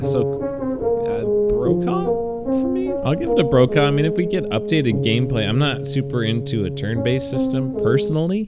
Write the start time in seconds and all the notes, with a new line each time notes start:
0.01 C#3
0.40 C#4
0.59 C4
0.81 A#3
1.21 G#3
1.64 F3
2.04 A#3
2.45 C4
2.85 C#4
3.26 A#3
3.67 G#3
4.91 C#3
6.95 C#4
7.33 C4
7.74 G#3